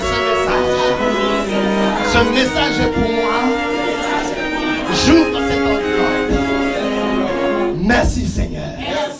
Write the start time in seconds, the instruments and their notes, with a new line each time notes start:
0.00 cello A#3, viola F#4, violin C#5 E5
0.47 cello B3, violin B4 D#5
0.98 cello G#3, viola B3, violin E5
1.21 viola C#4
1.46 cello G3, viola D#4, violin A#4 D#5
1.93 cello G#3, violin B4 F5
2.21 violin F#5
2.32 violin G#5
2.42 cello D#3, violin A#4 F#5
2.91 cello A#3, viola D4, violin F5
4.35 viola D#4, cello D#4, violin G5
4.84 cello C4, violin G#4 G#5
5.33 cello C#4, viola C#4, violin F5
5.78 cello C4, viola D#4, violin F#5
6.27 viola C#4, cello C#4, violin F5
6.79 cello G#3, viola C4, violin D#5
7.01 violin F#4
7.26 cello A#3, viola C#4, violin F4 C#5
7.49 cello G#3
7.56 viola F4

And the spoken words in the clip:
ce message. Ce message est pour moi. J'ouvre cette enveloppe. Merci Seigneur.